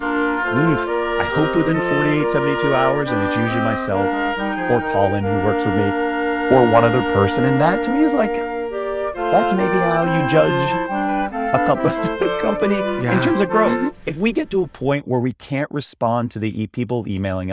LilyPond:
<<
  \new Staff \with { instrumentName = "flute" } { \time 4/4 \tempo 4 = 138 ais'4 c''4 d''4 dis''4~ | dis''4 d''2. | dis''4 f''4 g''2 | f''1~ |
f''1 | d''4 f''4 g''2 | a''4 g''4 f''4 e''4 | d''2 c''2 | }
  \new Staff \with { instrumentName = "oboe" } { \time 4/4 f'2 ais'2 | a'4 ais'2 g'4~ | g'4 ais'4. gis'8 ais'4~ | ais'1~ |
ais'1~ | ais'4 c''4 d''4 c''4~ | c''4. b'8 a'4 g'8 c''8~ | c''4 b'4 g'4 a'4 | }
  \new Staff \with { instrumentName = "clarinet" } { \time 4/4 d'4 f'2 g'4 | f'2. d'4 | c'4 d'4 dis'2 | d'1~ |
d'1 | g'4 f'2 e'4 | f'8 e'8 d'4 c'8 d'8 e'4 | a'4 g'8 f'8 e'4 f'4 | }
  \new Staff \with { instrumentName = "bassoon" } { \time 4/4 ais4 a4 ais4 c'4 | f4 ais2 b4 | c'4 ais8 gis8 g8 f8 dis4 | ais1~ |
ais1~ | ais4 a4 ais4 c'4 | f4 g4 a8 b8 c'8 a8 | f8 d8 g4 c4 f4 | }
>>